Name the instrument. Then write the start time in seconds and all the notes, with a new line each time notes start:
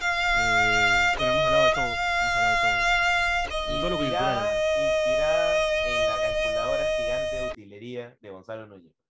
violin
0.00 F5
1.18 D#5
1.74 F5
3.50 D#5